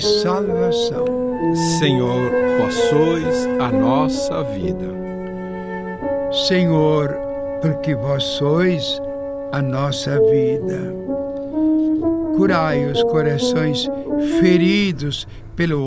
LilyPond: \new Staff \with { instrumentName = "tuba" } { \time 4/4 \tempo 4 = 130 gis4 ais4 b4 e4 | fis4 b4 ais4 b4 | c'4 cis'4 fis2~ | fis4 cis'2.~ |
cis'1~ | cis'2 a4 fis4 | cis'4 dis'4 e'8 dis'8 cis'8 b8 | ais4 b4 cis'8 d'8 e'4 | }